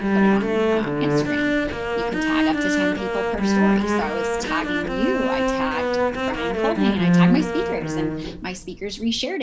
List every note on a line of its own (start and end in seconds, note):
0.00 0.41 G3
0.41 0.83 A3
0.85 1.25 D3
1.25 1.68 D4
1.71 2.13 A#3
2.13 2.53 D#4
2.53 2.96 D4
2.96 3.38 A#3
3.39 3.81 G3
3.81 4.01 G#3
4.01 4.44 A#3
4.46 4.64 D#4
4.64 4.85 D4
4.87 5.72 C4
5.72 6.14 B3
6.14 6.34 C4
6.34 6.54 A#3
6.54 6.75 A3
6.76 6.97 G3
6.98 7.39 F3
7.39 7.81 A#3
7.82 8.24 D#3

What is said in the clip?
put it on um, Instagram. You can tag up to ten people per story. So I was tagging you. I tagged Brian Culhane. I tagged my speakers and my speakers reshared